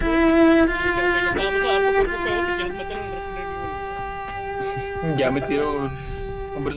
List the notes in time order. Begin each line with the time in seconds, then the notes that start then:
0.00 E4
0.67 F4
1.37 G4
2.05 F4
2.69 G4